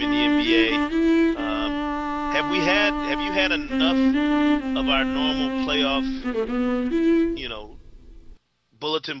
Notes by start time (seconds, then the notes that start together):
0.00 D4
0.45 E4
0.69 D4
0.90 E4
1.36 D4
3.69 C4
4.14 D4
4.59 C4
6.23 B3
6.34 A3
6.48 B3
6.91 E4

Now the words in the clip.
in the NBA. Um, have we had? Have you had enough of our normal playoff, you know, bulletin